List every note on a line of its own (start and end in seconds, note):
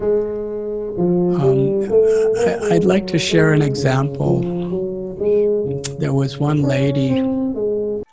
0.00 0.93 G#3
0.97 1.41 F3
1.41 1.88 G3
1.89 2.36 A3
2.36 2.60 A#3
2.60 2.83 G#3
2.84 3.29 F#3
3.29 3.74 G#3
3.74 4.21 C#3
4.24 4.70 F3
4.70 5.17 F#3
5.19 5.65 G#3
5.65 6.59 C#3
6.62 7.08 C#4
7.08 7.54 C4
7.54 8.01 G#3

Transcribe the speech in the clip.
Um, I, I'd like to share an example. There was one lady,